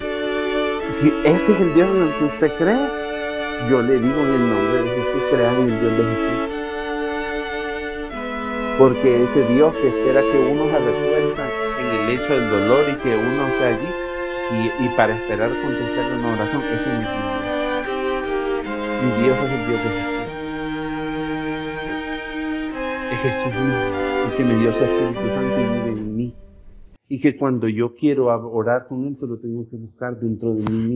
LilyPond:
<<
  \new Staff \with { instrumentName = "violin" } { \time 4/4 \tempo 4 = 74 d''4 e''2 fis''4~ | fis''4 e''4 d''4 e''4 | fis''2 e''4 d''4 | cis''4 d''4 e''4 f''4 |
g''4 a''2 ais''4 | g''2. f''4~ | f''4 g''2. | gis''4 g''8 f''8 dis''4 d''4 | }
  \new Staff \with { instrumentName = "violin" } { \time 4/4 a'4. b'8 cis''4 d''4~ | d''4 b'2 a'4~ | a'2 b'2 | a'2 cis''4 d''4 |
c''2. ais'4~ | ais'4 d''4 g'4 c''4 | ais'1 | c''4 g'4. a'8 b'4 | }
  \new Staff \with { instrumentName = "viola" } { \time 4/4 fis'4 e'4 a'2~ | a'4 g'4 fis'4 e'4 | d'2 b2 | e'4 fis'4 a'2 |
g'4 f'2. | dis'4 d'4 dis'2 | d'4 dis'2.~ | dis'4 d'4 dis'8 f'8 g'4 | }
  \new Staff \with { instrumentName = "cello" } { \time 4/4 d'4 cis'4 a4 d'4~ | d'4 e'4 b4 cis'4 | d'2 gis2 | a4 d4 a4 d'4 |
e'4 f'2 d'4 | dis'8 d'8 c'8 b8 c'8 ais8 gis4 | ais4 dis2 dis'4 | c'4 b4 c'4 g4 | }
>>